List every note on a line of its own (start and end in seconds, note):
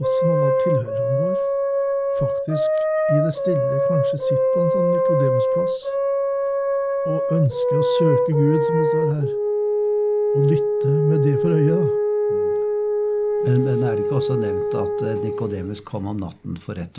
0.00 0.83 C5
0.84 2.48 C#5
2.48 3.31 D#5
3.33 4.17 C#5
4.18 5.81 C5
5.81 7.48 C#5
7.49 8.31 B4
8.31 9.14 A#4
9.18 15.85 G#4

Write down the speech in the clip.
også noen av tilhørerne våre faktisk i det stille kanskje sitter på en sånn Nikodemus-plass og ønsker å søke Gud, som det står her, og lytte med det for øyet. da. Mm. Men, men, er det ikke også nevnt at eh, Nikodemus kom om natten for rett